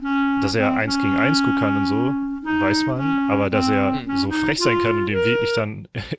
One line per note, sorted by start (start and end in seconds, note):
0.00 0.54 C#4
0.55 0.82 C4
0.84 2.42 C#4
2.42 2.94 D#4
2.94 3.47 C#4
3.48 4.02 C4
4.04 4.27 C#4
4.27 4.54 D#4
4.58 5.11 F4
5.11 5.63 A#4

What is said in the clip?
dass er eins gegen eins gut kann und so, weiß man, aber dass er mhm. so frech sein kann und den wirklich dann